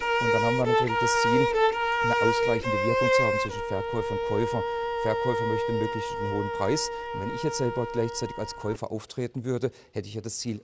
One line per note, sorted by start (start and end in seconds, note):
0.00 0.63 A#4
0.64 0.86 A4
0.88 1.53 A#4
1.53 1.72 A4
1.72 2.60 A#4
2.63 3.48 C5
3.48 8.74 A#4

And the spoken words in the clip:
Und dann haben wir natürlich das Ziel, eine ausgleichende Wirkung zu haben zwischen Verkäufer und Käufer. Verkäufer möchte möglichst einen hohen Preis. Und wenn ich jetzt selber gleichzeitig als Käufer auftreten würde, hätte ich ja das Ziel,